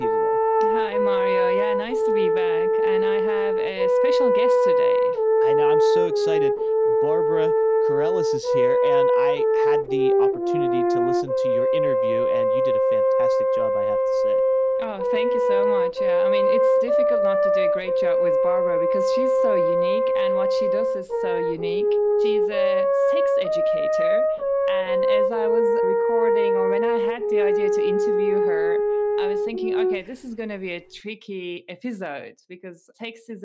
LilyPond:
\new Staff \with { instrumentName = "horn" } { \time 4/4 \tempo 4 = 64 a'4 b'4 a'2 | b'4. a'4 gis'8 a'4~ | a'4 b'4 a'8 g'8 f'4 | c''1 |
b'4 c''4 d''4 c''4~ | c''2~ c''8 ais'8 gis'4 | cis''4 dis''4 cis''8 c''8 ais'4~ | ais'4 gis'2~ gis'8 fis'8 | }